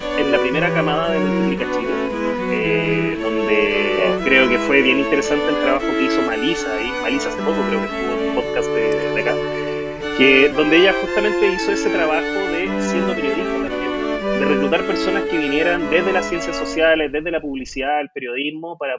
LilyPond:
<<
  \new Staff \with { instrumentName = "violin" } { \time 4/4 \tempo 4 = 114 d''4 cis''2 b'4~ | b'2 cis''4 d''4 | e''4 cis''4 d''4 e''4 | fis''2 e''4. d''8~ |
d''2. fis''4 | g''4 a''4. g''8 fis''4 | e''2 d''2 | e''4 fis''4 e''2 | }
  \new Staff \with { instrumentName = "violin" } { \time 4/4 cis''8 b'4. ais'4 fis'4 | e'8 fis'8 gis'4 a'2 | b'4. a'4 gis'8 a'4~ | a'4 b'2 a'4~ |
a'2. d''4 | c''2 a'2 | b'4 a'8 g'8 fis'4 b'4 | a'2 b'4 cis''4 | }
  \new Staff \with { instrumentName = "viola" } { \time 4/4 d'8 fis'8 g'4 fis'8 e'8 d'8 cis'8 | b4 e'2 fis'4 | e'2 d'4 e'4 | d'2. cis'4 |
fis'2. a'4 | g'4 f'4 e'4 d'4~ | d'8 cis'16 b16 cis'4 d'4 g'4 | fis'16 e'8. d'2 cis'4 | }
  \new Staff \with { instrumentName = "cello" } { \time 4/4 b4 e4 fis4 b8 a8 | gis8 fis8 e4 a4 gis8 fis8 | gis4 a4 b4 cis'4 | d'8 cis'8 b8 a8 g4 a4 |
d2. d'4 | e'4 f'4 cis'4 d'4 | g4 a4 b8 a8 g4 | cis'4 d'4 gis4 ais4 | }
>>